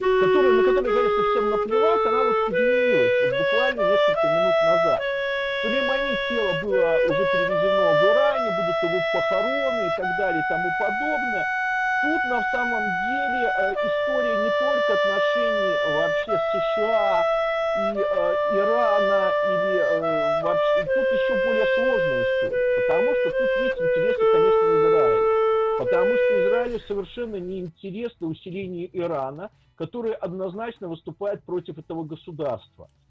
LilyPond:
\new Staff \with { instrumentName = "clarinet" } { \time 4/4 \tempo 4 = 72 fis'4 gis'4 a'4 b'4 | cis''8 d''8 e''4 cis''2 | b'8 cis''8 d''4 e''2 | fis''1~ |
fis''8 d''2. e''8~ | e''4. d''2~ d''8 | e''8 d''8 c''2 b'4 | c''8 b'8 a'2 b'4 | }